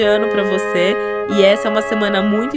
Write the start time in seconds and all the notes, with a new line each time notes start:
0.00 G#3 G#4 C5 D#5
1.27 C#4 C#5 E5